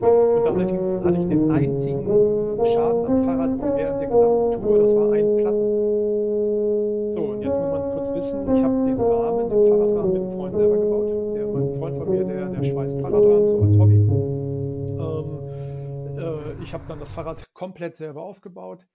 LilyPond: \new Staff \with { instrumentName = "tuba" } { \time 4/4 \tempo 4 = 117 ais4 fis4 f8 dis8 cis4 | gis4 ais4 c'4 cis'4 | ais4 gis2.~ | gis2~ gis8 cis'4.~ |
cis'8 c'4 ais4 gis4 fis8~ | fis8 gis2 cis4 fis8~ | fis8 cis4 gis4 gis,4 cis8~ | cis1 | }